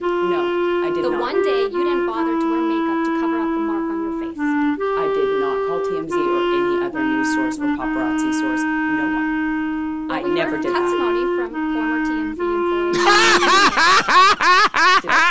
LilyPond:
\new Staff \with { instrumentName = "clarinet" } { \time 4/4 \tempo 4 = 141 f'2. g'4 | f'4 e'2.~ | e'2~ e'16 d'4 g'8.~ | g'2~ g'16 f'4.~ f'16~ |
f'16 dis'4. d'8 dis'4.~ dis'16~ | dis'1 | f'8 dis'8 f'2 dis'4~ | dis'4 f'2. | }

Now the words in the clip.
No, I did The not. The one day you didn't bother to wear makeup to cover up the mark on your face. I did not call TMZ or any other news source or paparazzi source. No one. Well, I we never heard did that. testimony from former TMZ employee. Did I